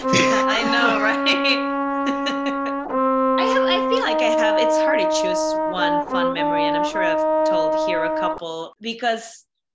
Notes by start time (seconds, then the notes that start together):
0.00 C4
0.58 C#4
2.90 C4
4.04 D#4
5.76 D4
6.09 C4
6.35 D4
6.92 D#4